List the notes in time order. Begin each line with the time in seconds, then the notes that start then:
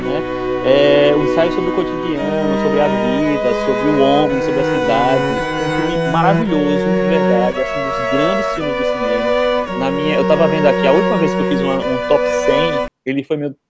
0.00 B2 D#4 F#4 B4
2.15 G3 A#4 D#5
3.23 G#3 G#4 B4
4.29 D#3 F#4 F#5
4.82 C#3
5.39 D#3
5.92 E3
6.45 F#3 A#4 C#5
7.49 A#3 C#5 E5
8.58 B3 B4 D5
9.65 F#3 A#4 C#5
11.80 B3 B4 D5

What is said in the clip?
né? é um ensaio sobre o cotidiano, sobre a vida, sobre o homem, sobre a cidade. Um filme maravilhoso, de verdade. Acho um dos grandes filmes do cinema. Na minha, eu estava vendo aqui, a última vez que eu fiz um, um top 100, ele foi meu